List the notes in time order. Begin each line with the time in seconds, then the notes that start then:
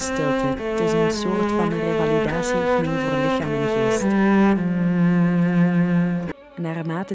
0.00 C4
0.58 A3
1.14 G#3
1.71 A3
2.30 B3
2.85 C4
3.43 A3
4.00 G3
4.56 F3